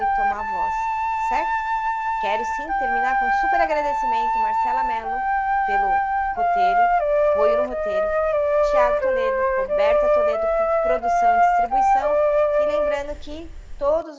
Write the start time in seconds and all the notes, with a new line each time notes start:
0.00 G5
0.37 A5
2.68 G5
3.68 A5
5.02 G5
6.35 F5
6.99 D5
7.69 D#5
8.33 D5
9.00 C5
9.67 D5
10.32 E5
11.00 F5
11.70 G5
12.01 D5